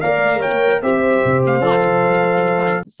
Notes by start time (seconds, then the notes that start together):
0.00 A#3 A#4 D5 F5
0.39 C#5 G5
0.82 C4 G4 C5 E5
1.24 C3
1.46 F5
1.61 F3 A4